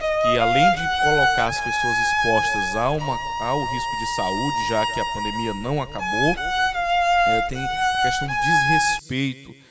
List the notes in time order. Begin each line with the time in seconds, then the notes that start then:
0.00 D#5
0.39 F5
0.76 F#5
1.47 G#5
2.99 A#5
5.98 G#5
6.36 F#5
6.74 F5
7.54 F#5
8.28 G#5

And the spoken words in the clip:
que além de colocar as pessoas expostas a uma, ao risco de saúde, já que a pandemia não acabou, é, tem a questão do desrespeito